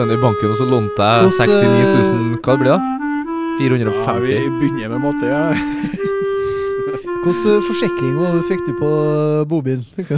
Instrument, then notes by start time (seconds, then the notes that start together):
clarinet
0.00 G#4
1.09 F#4
1.59 E4
2.45 D4
2.71 C4
2.97 D4
3.23 E4
3.81 G4
4.06 F#4
4.32 E4
4.89 D4
5.95 G4
7.03 F4